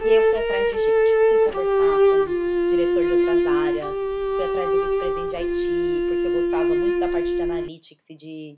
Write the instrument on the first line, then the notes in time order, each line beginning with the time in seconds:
viola
0.00 A4
0.36 A#4
0.73 A4
1.53 G4
2.27 F4
3.81 G4
5.39 F4